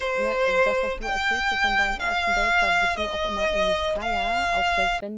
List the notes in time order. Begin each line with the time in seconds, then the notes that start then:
0.00 C5
1.02 G5
1.99 F5
2.96 D#5
4.01 F5